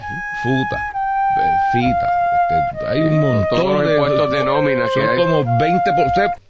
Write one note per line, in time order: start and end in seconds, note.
0.00 0.91 G#5
0.93 1.81 G5
1.81 2.72 F5
2.73 3.64 D#5
3.65 4.52 D5
4.52 5.43 C5
5.44 6.35 F5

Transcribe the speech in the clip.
Futa, eh, fita, este, hay un montón Todos los de impuestos de nómina que son hay. como 20 por usted